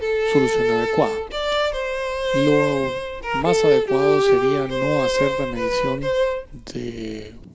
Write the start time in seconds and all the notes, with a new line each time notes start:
0.00 A4
1.31 D5
1.72 C5
3.22 A#4
3.45 A4
3.87 G4
4.69 C5
5.55 B4
6.02 C5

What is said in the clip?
solución adecuada. Lo más adecuado sería no hacer remedición de